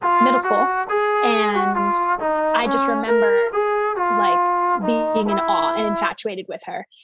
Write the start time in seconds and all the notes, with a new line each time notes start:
0.02 F4
0.43 F#4
0.89 G#4
1.54 F#4
1.75 F4
2.19 D#4
2.64 C#4
3.06 A#4
3.52 G#4
3.96 F4
4.81 D#4
5.27 E4